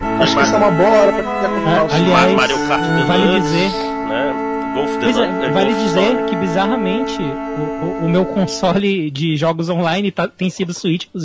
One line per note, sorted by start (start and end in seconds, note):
0.00 0.63 A2
0.00 1.23 C#4
0.00 1.20 A4
0.00 2.47 E5
0.63 1.23 A3
1.23 1.85 G#3
1.23 1.51 B3
1.23 1.85 B4
1.51 1.82 E4
1.85 2.47 A3
1.85 2.47 C#4
1.85 8.80 A4
2.47 2.78 D3
2.47 3.70 D4
2.47 3.71 F#5
2.78 3.06 E3
3.06 3.37 F#3
3.41 3.71 D3
3.70 8.80 A3
3.70 8.80 C#4
3.70 8.80 E5